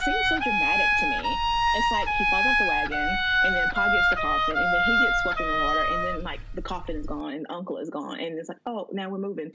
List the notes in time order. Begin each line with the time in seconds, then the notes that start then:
0.00 F#5
0.40 G#5
1.23 A#5
2.06 G#5
2.91 F#5
3.74 F5
4.15 D#5
4.54 F5
5.35 D#5